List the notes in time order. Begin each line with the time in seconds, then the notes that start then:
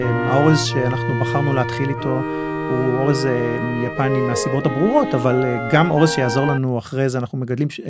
0.00 A#2 D4 F4 A#4
0.64 F4 A#4 D5
1.97 D#3 G4 D#5
3.93 G#3 G#4 C5
4.30 A#3
4.59 C4 D#4 G#4
5.26 C#4 F5
5.93 A#3 A#4 G5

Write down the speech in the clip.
האורז שאנחנו בחרנו להתחיל איתו, הוא אורז יפני מהסיבות הברורות, אבל גם אורז שיעזור לנו אחרי זה, אנחנו מגדלים